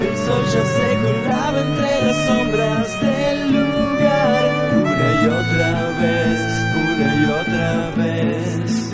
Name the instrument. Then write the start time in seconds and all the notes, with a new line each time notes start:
violin
0.00 C#5
1.31 D#5
3.52 D5
4.84 E5
5.30 F#5
5.75 G5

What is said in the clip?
El sol ya se colaba entre las sombras del lugar. Una y otra vez, una y otra vez.